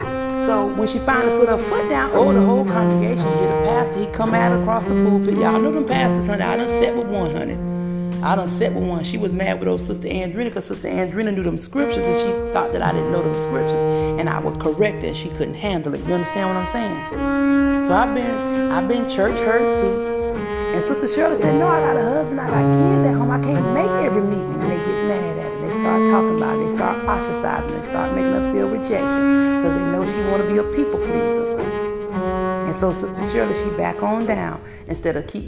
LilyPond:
\new Staff \with { instrumentName = "double bass" } { \time 4/4 \tempo 4 = 56 c'4 ais8 gis8 g8 f8 dis4 | f8 g8 a8 f8 ais4 f4~ | f2. ais4 | dis2. dis'4 |
cis'4 c'4 ais4 gis4 | dis4 cis4 fis4 gis4 | a4 ais4 c'4 cis'4 | gis4 ais8 gis8 fis4 gis4 | }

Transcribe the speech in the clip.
So when she finally put her foot down, oh, the whole congregation, you hear the pastor, he come out across the pulpit. Y'all know them pastors, honey. I done sat with one, honey. I done sat with one. She was mad with old Sister Andrina because Sister Andrina knew them scriptures and she thought that I didn't know them scriptures. And I would correct her and she couldn't handle it. You understand what I'm saying? So I've been I've been church hurt too. And Sister Shirley said, No, I got a husband, I got kids at home. I can't make every meeting. And they get mad at her. They start talking about it. They start ostracizing. They start making her feel rejection because they know she want to be a people pleaser. And so Sister Shirley, she back on down. Instead of keep